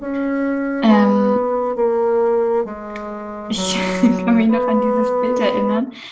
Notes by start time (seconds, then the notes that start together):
0.00 C#4
0.86 B3
1.75 A#3
2.64 G#3
3.56 F#3
4.48 B3